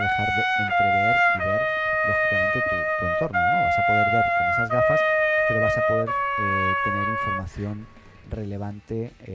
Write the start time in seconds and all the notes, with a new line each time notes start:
0.00 F#5
0.69 F5
1.39 D#5
3.33 F5
4.69 D#5
6.06 C#5